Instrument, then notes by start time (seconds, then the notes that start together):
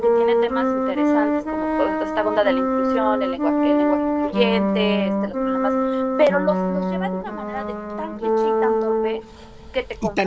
bassoon
0.00 A#3
0.48 C4
0.94 D4
1.45 D#4
2.42 C4
3.37 D4
4.32 G3
5.31 C4
6.28 F#3
7.25 G#3
8.20 A3